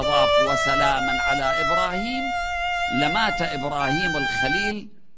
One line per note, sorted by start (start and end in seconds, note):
0.02 0.46 D5
0.46 0.93 E5
0.96 1.42 F5
1.42 1.89 E5
1.90 3.78 F5
3.78 4.72 G5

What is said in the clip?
أضاف وسلاما على إبراهيم لمات إبراهيم الخليل